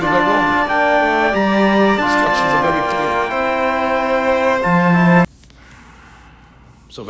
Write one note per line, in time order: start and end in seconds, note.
0.00 0.66 D4
0.00 0.66 F4
0.00 3.30 D5
0.00 0.68 A5
0.67 1.00 A#3
0.67 1.31 D4
0.67 1.34 G5
1.00 1.33 A3
1.31 1.97 G3
1.31 1.97 G4
1.31 1.98 A#5
1.97 2.30 D4
1.97 3.28 F4
1.97 2.62 A5
2.31 2.64 C4
2.62 4.60 G5
2.69 3.31 A#3
3.28 4.63 C4
3.28 4.60 E4
3.28 5.25 C5
4.61 5.25 F3
4.61 4.93 F4
4.61 5.25 A5
4.93 5.25 E4